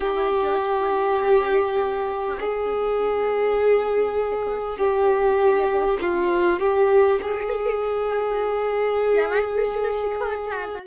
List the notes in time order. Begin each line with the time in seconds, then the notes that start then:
0.00 G4
2.40 G#4
4.77 G4
6.01 F4
6.59 G4
7.22 G#4